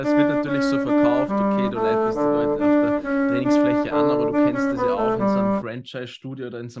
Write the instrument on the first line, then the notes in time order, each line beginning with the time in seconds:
bassoon
0.03 D4
0.45 C#4
0.86 D4
1.28 G3
1.74 A3
2.14 D3
2.58 D4
3.02 C#4
3.43 D4
3.89 D3
4.31 D4
4.52 C#4
4.77 B3
4.96 A3
5.18 G3